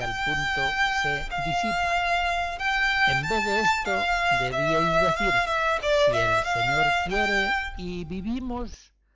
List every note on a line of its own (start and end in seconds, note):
0.00 1.29 G5
1.30 2.58 F5
2.58 3.23 G5
3.23 3.84 A5
3.84 4.49 F5
4.51 5.16 E5
5.16 5.46 F5
5.46 5.79 E5
5.82 6.13 D5
6.13 6.44 E5
6.44 7.09 F5
7.10 7.74 G5